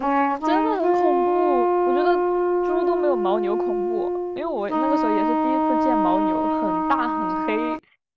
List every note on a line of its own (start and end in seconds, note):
0.00 0.38 C#4
0.39 0.77 D#4
0.77 4.66 F4
4.66 7.78 D#4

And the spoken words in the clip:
真的很恐怖。我觉得猪都没有牦牛恐怖，因为我那个时候也是第一次见牦牛，很大很黑，